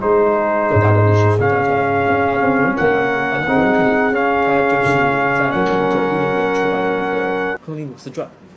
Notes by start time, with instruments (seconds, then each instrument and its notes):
0.00 tuba G#3, trombone D#4, horn G#4, trumpet C5
0.73 tuba G#2
1.39 tuba C#3, trombone C#4, trumpet F5
2.08 tuba C#4
2.42 tuba C4
2.75 tuba A#3, horn A#4, trumpet F#5
3.47 tuba C4, trombone D#4, horn G#4
4.11 tuba C#4, trombone C#4, trumpet F5
4.85 tuba C#3
5.50 tuba F#3, horn A#4, trumpet F#5